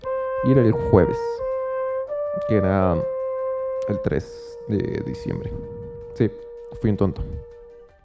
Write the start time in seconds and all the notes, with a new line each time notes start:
0.02 C5
0.71 A#4
1.38 C5
2.08 D5
2.79 C5
4.13 A#4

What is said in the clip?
y era el jueves que era el 3 de diciembre. Sí, fui un tonto.